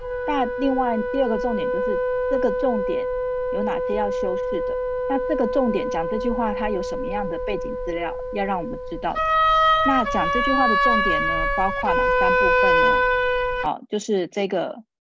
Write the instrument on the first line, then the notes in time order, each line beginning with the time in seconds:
oboe
0.00 B4
9.14 D#5
10.04 C#5
11.85 B4